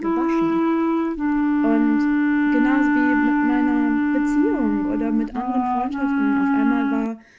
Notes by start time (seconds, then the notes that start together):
0.00 E4
1.15 D4
5.31 B3
5.89 C#4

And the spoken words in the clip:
gewaschen. Und genauso wie mit meiner Beziehung oder mit anderen Freundschaften. Auf einmal war